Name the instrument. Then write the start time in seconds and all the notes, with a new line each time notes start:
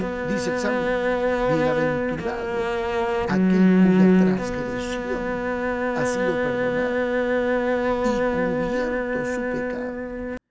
cello
0.00 B3
2.19 A#3
3.28 F#3
4.38 B3